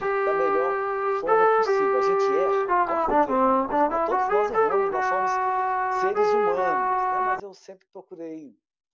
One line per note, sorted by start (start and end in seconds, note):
0.00 1.24 G4
1.27 1.66 A4
1.66 2.68 G4
2.68 2.87 F4
2.87 3.08 E4
3.09 3.27 D4
3.27 3.69 C4
3.71 3.90 D4
3.90 4.10 E4
4.10 4.29 F#4
4.29 4.49 G#4
4.54 4.70 A4
4.70 4.91 G4
4.92 6.14 F#4
6.14 6.55 G#4
6.57 7.39 F#4